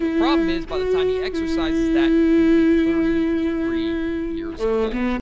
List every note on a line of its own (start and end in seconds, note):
0.00 0.64 E4
0.69 1.32 F#4
1.32 4.58 E4
4.58 4.91 A3
4.92 5.20 B3